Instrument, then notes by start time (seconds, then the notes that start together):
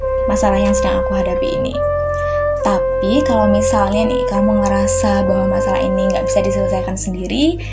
horn
0.00 C5
1.72 D5
2.60 C5
3.90 B4
4.33 C5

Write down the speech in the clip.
masalah yang sedang aku hadapi ini tapi kalau misalnya nih kamu ngerasa bahwa masalah ini nggak bisa diselesaikan sendiri,